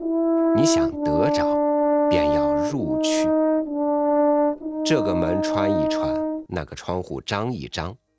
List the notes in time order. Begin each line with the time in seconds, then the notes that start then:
0.00 E4
0.91 D4
2.77 D#4
3.65 D4
4.60 D#4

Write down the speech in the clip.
你想得着，便要入去。这个门穿一穿，那个窗户张一张，